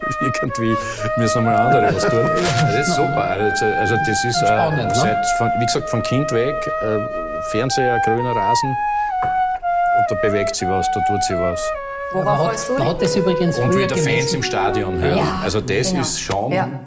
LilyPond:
\new Staff \with { instrumentName = "flute" } { \time 4/4 \tempo 4 = 125 dis''4 cis''4 dis''4 f''4 | dis''4 f''2 g''4~ | g''4 f''8 g''16 gis''16 f''2 | dis''1 |
g''4 ais''4 gis''4 fis''4 | f''4 dis''8 e''8 fis''4. e''8 | dis''8 cis''2~ cis''8 b'4 | cis''4 ais'4 fis'2 | }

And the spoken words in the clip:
irgendwie müssen einmal andere was tun. Das ist super. Also, also das ist Spannend, äh, seit, von, wie gesagt, von Kind weg, äh, Fernseher, grüner Rasen und da bewegt sich was, da tut sich was. Worauf man hat, man hat das übrigens Und wieder Fans gemessen. im Stadion hören. Ja, also das genau. ist schon, Ja.